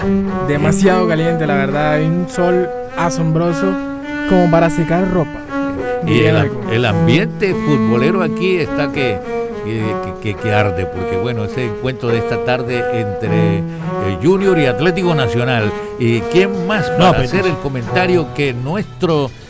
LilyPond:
\new Staff \with { instrumentName = "double bass" } { \time 4/4 \tempo 4 = 104 g8 fis8 g8 a8 b8 g8 c'4 | b4 c'4 cis'4 d'4~ | d'4. cis'8 b8 a8 gis8 fis8 | e4 a2 cis'8 b8 |
ais8 gis8 fis4 b4 ais4 | gis4 ais4 b4 e4 | fis4 b4 ais4 gis4 | ais4 b4 fis4 b,4 | }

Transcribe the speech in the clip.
Demasiado caliente, la verdad. Hay un sol asombroso como para secar ropa. Y el, el ambiente futbolero aquí está que que, que- que arde, porque bueno, ese encuentro de esta tarde entre eh, Junior y Atlético Nacional. ¿Y quién más No, para pues, hacer el comentario que nuestro